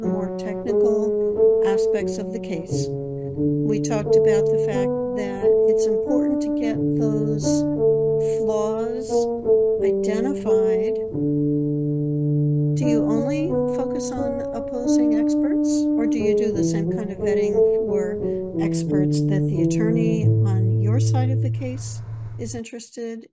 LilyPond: \new Staff \with { instrumentName = "tuba" } { \time 4/4 \tempo 4 = 89 fis4 gis4 a4 fis4 | cis4 d4 a4 b4 | a4 d'4 d4 d'8 a8~ | a4. ais8 a8 g4 a8~ |
a8 d2~ d8 d'8 cis'8 | b4 cis'4 d'2 | gis8 e8 fis8 gis8 a8 gis8 fis8 e8 | d4 e4 a,2 | }